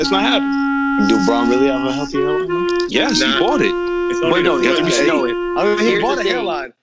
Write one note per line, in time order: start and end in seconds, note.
0.02 2.10 C#4
2.12 2.46 F#4
2.46 2.88 F4
2.92 3.33 D#4
3.33 6.65 F4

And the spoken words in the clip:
It's not happening. Do Bron really have a healthy hairline though? Yes, Nah. he bought it. It's But only no, the here's front. the- no, I mean, he Here's bought the a hairline.